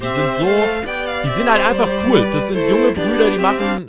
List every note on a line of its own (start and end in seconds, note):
0.00 0.40 C4
0.00 0.41 G4
0.00 0.83 C5
0.00 0.44 E5
0.40 0.83 A3
0.40 0.84 A4
0.40 0.86 F5
0.84 1.27 B3
0.84 2.53 G4
0.84 1.48 D5
0.84 1.06 G5
1.06 1.25 F5
1.25 1.70 C4
1.25 1.68 E5
1.48 2.11 C5
1.70 2.52 G3
1.70 2.52 D5
2.11 2.53 B4
2.52 2.94 A3
2.52 2.96 E4
2.52 2.94 A4
2.52 2.95 C5
2.94 3.37 B3
2.94 3.37 D4
2.94 3.78 G4
2.94 3.38 D5
3.37 3.58 C4
3.37 3.78 C4
3.37 3.59 E5
3.58 3.78 D4
3.58 3.78 F5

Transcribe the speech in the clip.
Die sind so die sind halt einfach cool. Das sind junge Brüder, die machen